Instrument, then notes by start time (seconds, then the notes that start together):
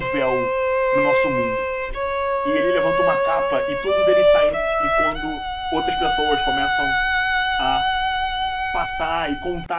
violin
0.00 C5
1.94 C#5
3.86 D5
4.53 E5
5.14 F#5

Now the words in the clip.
véu no nosso mundo. E ele levanta uma capa e todos eles saem enquanto outras pessoas começam a passar e contar